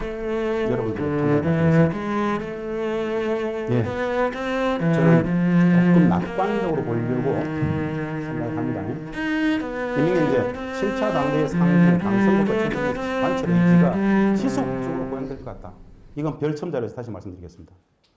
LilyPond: \new Staff \with { instrumentName = "cello" } { \time 4/4 \tempo 4 = 125 a2 d4 e4 | gis4 a2. | b4 c'4 e4 f4~ | f4 ais4 dis2~ |
dis2. dis'4 | b2 c'2 | f4 g4 a8 b8 c'4 | f4 g4 c2 | }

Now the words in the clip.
여러분들의 판단에 맡기겠습니다. 예. 저는 조금 낙관적으로 보려고 생각을 합니다. 인민경제 7차 당대의 상징 강선국과 최정선의 관철 의지가 지속적으로 고양될 것 같다. 이건 별첨 자료에서 다시 말씀드리겠습니다.